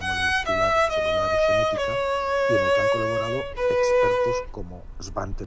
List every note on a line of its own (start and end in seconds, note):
0.00 0.44 F#5
0.45 0.89 E5
0.89 1.77 D#5
1.77 3.53 C#5
3.56 4.44 B4